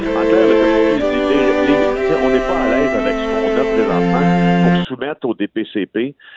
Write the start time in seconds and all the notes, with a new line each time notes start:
0.00 A3 E4 A4 C5
0.96 B3 D4 G4 D5
1.93 C4 E5
2.92 A3 A4
3.90 F3 F5